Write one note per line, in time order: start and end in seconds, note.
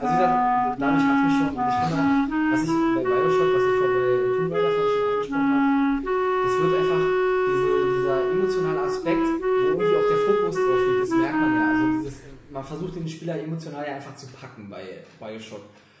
0.00 0.75 B3
0.77 1.52 C#4
1.53 1.90 B3
1.90 2.27 C#4
2.27 2.64 D#4
2.64 3.01 E4
3.01 4.50 F#4
4.50 5.25 G#4
5.27 6.02 C#4
6.03 9.02 F#4
9.02 9.39 E4
9.39 9.76 F#4
9.76 10.51 G#4
10.52 11.07 F#4
11.07 11.26 E4
11.28 12.03 D#4